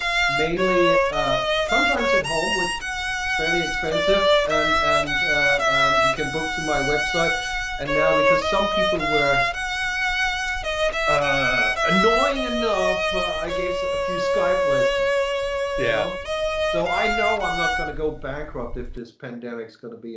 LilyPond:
\new Staff \with { instrumentName = "violin" } { \time 4/4 \tempo 4 = 107 f''4 cis''4 dis''4 f''8 cis''8 | ais''4 fis''2 d''4 | e''4 fis''4 e''4 fis''4~ | fis''2 cis''4 dis''4 |
f''4 fis''2 dis''8 e''8 | fis''4 e''4 dis''2 | cis''1~ | cis''4 dis''4 f''4 fis''4 | }